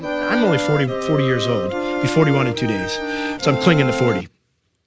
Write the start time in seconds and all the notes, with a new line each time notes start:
0.00 B3 D4 D5 G5
0.45 F5
0.85 C4 G4 C5 D#5
1.69 D4 F4 F5
2.14 A#4
2.55 D#4 G5
2.97 D4
3.38 A3 C4 C5 F5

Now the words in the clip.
I'm only 40, 40 years old, I'll be 41 in two days. So I'm clinging to 40.